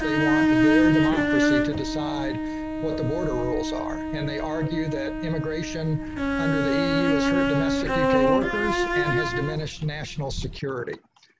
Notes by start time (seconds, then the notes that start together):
0.00 D#4
1.15 D4
1.71 D#4
6.17 C#4
7.88 C4
8.42 F4